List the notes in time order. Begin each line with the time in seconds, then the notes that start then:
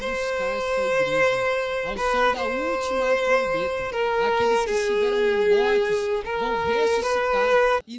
0.00 C5
1.97 B4
2.36 C5
3.91 A#4
4.66 G#4
6.25 A#4
7.02 B4